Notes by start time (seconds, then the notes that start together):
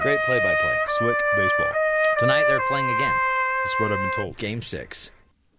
0.00 D#5
0.86 D5
1.73 D#5
2.15 D5
2.58 C5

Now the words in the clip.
Great play-by-play. Slick baseball. Tonight they're playing again. That's what I've been told. Game six,